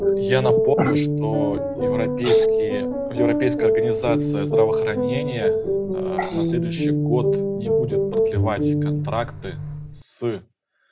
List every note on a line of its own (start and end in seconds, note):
0.00 0.41 G3
0.41 0.86 A3
0.86 1.31 D3
1.32 1.54 D4
1.54 1.77 C#4
1.78 2.24 B3
2.26 2.69 A3
2.69 2.91 B3
2.91 3.13 C#4
3.15 3.58 D4
3.58 4.03 A3
4.05 4.50 D3
4.50 4.95 A3
4.95 5.40 B3
5.40 5.62 A3
5.65 5.87 G3
5.87 6.31 F#3
6.31 6.76 E3
6.77 7.21 D3
7.21 7.65 G3
7.65 7.88 A3
7.90 8.11 G3
8.11 8.33 A3
8.33 8.56 G2
8.56 9.01 D3